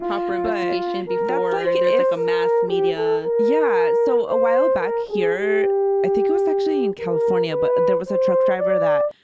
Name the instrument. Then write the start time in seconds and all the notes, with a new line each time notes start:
horn
0.00 F4
1.07 A#4
1.63 C5
2.16 A#4
2.68 G4
2.95 A4
3.22 A#4
4.27 C5
4.79 A#4
5.09 G#4
5.35 G4
6.98 A#4
7.48 B4
8.06 C5
8.57 D5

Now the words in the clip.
proper investigation before like there's like a mass media. Yeah. So a while back here, I think it was actually in California, but there was a truck driver that